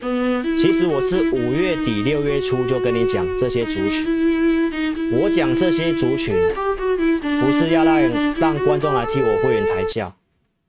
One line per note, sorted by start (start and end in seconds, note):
0.02 0.44 B3
0.44 0.89 E4
0.90 1.12 F#4
1.14 1.34 E4
1.34 2.24 D#4
2.26 3.61 F#4
3.61 4.05 D#4
4.05 4.71 E4
4.71 4.94 D#4
4.95 6.30 E4
6.30 6.52 A4
6.55 6.78 G4
6.78 6.98 F#4
6.98 7.21 E4
7.22 7.67 D4
7.67 8.11 E4
8.11 8.34 D4
8.35 8.55 E4
8.55 8.78 F#4
8.82 9.02 G4
9.02 9.92 A4